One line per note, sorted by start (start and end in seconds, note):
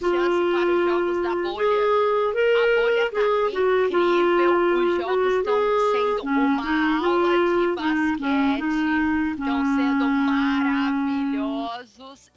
0.01 1.55 F4
1.55 2.33 G#4
2.33 3.11 A#4
3.12 3.51 G#4
3.52 3.90 F#4
3.90 5.04 F4
5.04 5.43 F#4
5.43 6.21 G#4
6.22 6.61 C#4
6.63 7.00 D#4
7.00 7.77 F4
7.77 8.16 D#4
8.18 8.57 C#4
8.57 9.35 D#4
9.37 11.68 C#4